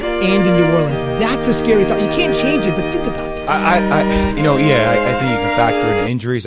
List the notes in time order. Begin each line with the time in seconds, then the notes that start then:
0.00 A#3 F4 D5
0.89 D#3 G4 D#5
3.48 G3 D#4 A#4
4.32 G#3 C5 F5
5.22 A#3 D4 A#4
5.67 G#4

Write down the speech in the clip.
and in New Orleans. That's a scary thought. You can't change it, but think about that. I, I, I you know, yeah, I, I think you can factor in the injuries.